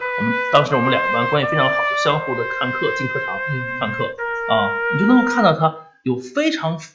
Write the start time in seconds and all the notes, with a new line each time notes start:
0.00 B4
0.71 C5
1.41 D5
2.08 C5
4.18 A#4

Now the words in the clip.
我们当时我们两个班关系非常好，就相互的看课进课堂嗯看课啊，你就能够看到他有非常